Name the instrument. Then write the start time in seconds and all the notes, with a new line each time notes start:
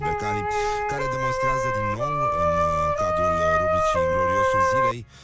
flute
0.00 G#4
0.98 C5
1.98 D5
2.96 D#5
3.94 C5